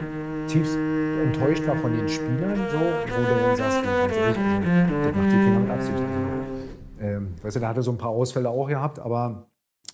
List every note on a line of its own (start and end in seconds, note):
0.00 2.55 D#3
2.55 3.06 A#3
3.10 3.59 B3
3.59 3.84 C4
3.84 4.09 B3
4.09 4.35 A3
4.35 4.61 G3
4.64 4.88 F3
4.88 5.13 D3
5.13 5.64 G3
5.64 6.66 C3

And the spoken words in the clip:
tiefst enttäuscht war von den Spielern, so, wo du dann sagst, du ganz ehrlich, also das macht hier keiner mit Absicht. Also, ähm, weißt du, da hat er so ein paar Ausfälle auch gehabt, aber